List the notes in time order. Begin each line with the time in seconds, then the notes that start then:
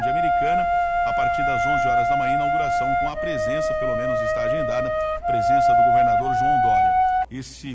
0.00 F5
3.12 D#5
5.21 F5
6.20 F#5